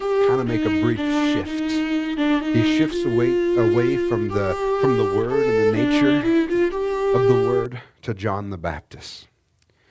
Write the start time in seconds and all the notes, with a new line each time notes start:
0.00 G4
0.47 D#4
0.96 D4
1.45 D#4
2.17 D4
2.40 D#4
2.90 F4
4.29 G4
5.30 A4
5.75 D4
6.23 E4
6.49 F4
6.71 G4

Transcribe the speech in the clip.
kind of make a brief shift he shifts away, away from, the, from the word and the nature of the word to John the Baptist.